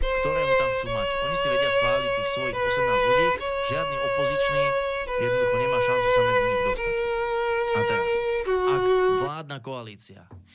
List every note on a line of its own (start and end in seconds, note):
0.02 0.85 C5
0.85 2.52 C#5
2.52 3.37 B4
3.39 5.06 C#5
5.06 6.75 B4
6.76 8.45 A#4
8.45 9.28 F#4